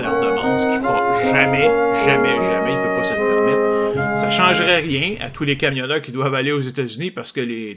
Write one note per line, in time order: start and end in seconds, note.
0.00 0.39 C#4
0.00 0.82 A#4
0.00 0.81 F#5
0.06 0.42 A#3
0.41 0.80 C4
0.41 0.80 D#4
0.80 1.19 C#4
0.80 1.22 F4
0.80 1.60 G#4
0.80 2.36 F5
1.21 1.60 C4
1.21 1.61 D#4
1.60 1.99 A#3
1.60 3.16 C#4
1.60 3.15 A#4
1.99 2.38 G#3
2.36 3.14 F#3
2.36 3.92 D#5
3.14 3.92 G#3
3.14 3.94 C4
3.14 4.71 G#4
3.93 4.71 C#3
3.93 4.72 G#3
3.93 4.74 F5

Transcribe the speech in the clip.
leur demande, ce qu'il fera jamais, jamais, jamais, il ne peut pas se le permettre, ça changerait rien à tous les camionneurs qui doivent aller aux États-Unis parce que les